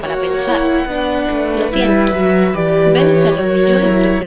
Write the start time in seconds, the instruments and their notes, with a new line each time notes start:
0.00 cello A#3, viola F#4, violin C#5 F#5
0.47 viola E4
0.85 cello B3, viola D4, violin B4
1.30 cello A3
1.71 cello G3, viola E4, violin E5
2.11 cello F#3, viola F#4
2.53 cello E3, viola G4, violin D5
2.98 violin C#5
3.38 cello F#3, viola F#4, violin A#4
3.80 viola E4